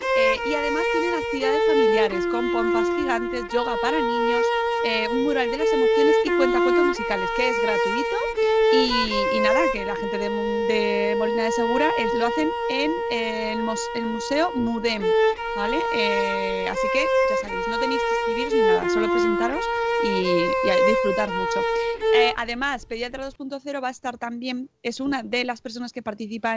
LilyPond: \new Staff \with { instrumentName = "violin" } { \time 4/4 \tempo 4 = 86 c''8 ais'4. a'4 f'4~ | f'4 ais'2. | a'4 f'4 ais'2 | a'8. b'16 c''4 ais'2~ |
ais'1~ | ais'4. a'8 ais'2 | c''4 ais'4. a'8 f'4 | ais'4 c''4. ais'4 a'8 | }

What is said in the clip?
eh, y además tienen actividades familiares con pompas gigantes, yoga para niños, eh, un mural de las emociones y cuentacuentos musicales, que es gratuito. Y, nada, que la gente de Molina de Segura es, lo hacen en el, Museo Mudem. ¿Vale? Eh, así que ya sabéis, no tenéis que inscribiros ni nada, solo presentaros y, disfrutar mucho. Eh, además, Pediatra 2.0 va a estar también, es una de las personas que participa